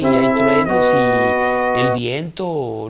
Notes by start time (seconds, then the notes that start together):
0.00 C4 E4 G4 E5
0.33 A4
0.65 B3 F#4 B4 D#5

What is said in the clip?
y hay truenos y el viento,